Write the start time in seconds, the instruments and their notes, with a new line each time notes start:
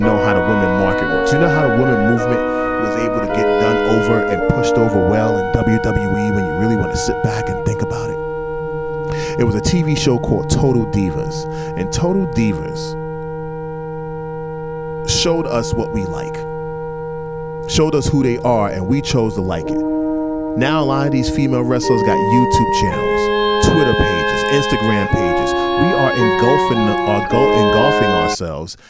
0.00 tuba B3, horn D#4, oboe F#4, flute B4
1.06 tuba A#3, horn C#4, flute F#5
2.17 tuba B3, horn D#4, flute D#5
3.27 tuba G#3, oboe B4, flute F5
4.35 tuba A#3, horn D4, oboe A#4
4.91 flute F#5
5.44 tuba D#3, horn D#4
7.61 flute G5
19.65 tuba D#4
21.81 tuba G3, flute A#5
22.89 tuba G#3, oboe C5, flute G#5
25.08 tuba C#4, horn F4, oboe C#5
26.16 tuba F#3, horn F#4, flute A#5
26.72 horn F4, flute G#5
27.29 tuba G#3, horn D#4, oboe C5
27.80 flute F#5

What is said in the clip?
know how the women market works. You know how the women movement was able to get done over and pushed over well in WWE when you really want to sit back and think about it? It was a TV show called Total Divas, and Total Divas showed us what we like showed us who they are, and we chose to like it. Now a lot of these female wrestlers got YouTube channels, Twitter pages, Instagram pages. We are engulfing are go, engulfing ourselves